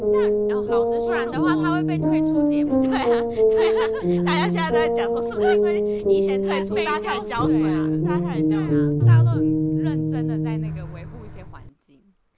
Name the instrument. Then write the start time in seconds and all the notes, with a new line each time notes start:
tuba
0.00 G#3
0.68 A#3
1.33 D#3
2.02 D#4
2.34 D4
2.70 C4
3.03 A#3
3.35 A3
4.02 F3
4.69 A#3
5.35 G#3
6.04 G3
6.69 G#3
7.39 D#3
8.01 F3
8.33 D#3
8.68 D3
9.00 A#2
9.31 D#3